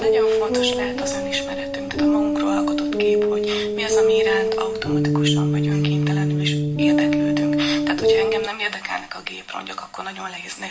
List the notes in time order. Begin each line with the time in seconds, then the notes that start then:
0.00 A3
0.48 B3
0.94 C#4
1.96 D4
2.92 G#3
3.87 A3
4.84 D3
6.76 D4
8.00 A3